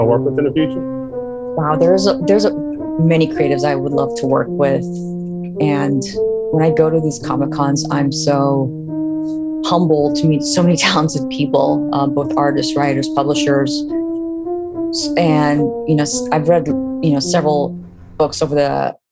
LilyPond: \new Staff \with { instrumentName = "tuba" } { \time 4/4 \tempo 4 = 108 c4 c'4 b4 c'4 | d'4 dis'4 f'4 ais4 | f2 g4 a4 | ais4 dis2. |
dis'2 d'4 cis'4 | c'4 d'4 dis'2 | d'4 e'4 f'8 e'8 d'8 c'8 | ais4 b4 c'4 f4 | }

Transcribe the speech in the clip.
to work with in the future? Wow, there's a, there's a, many creatives I would love to work with. And when I go to these Comic Cons, I'm so humbled to meet so many talented people, um, both artists, writers, publishers. And, you know, I've read, you know, several books over the